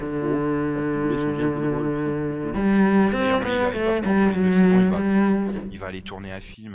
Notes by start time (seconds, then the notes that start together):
0.00 D3
2.54 G3
3.12 C4
3.43 B3
3.73 A3
4.04 G3
4.33 F#3
4.94 G3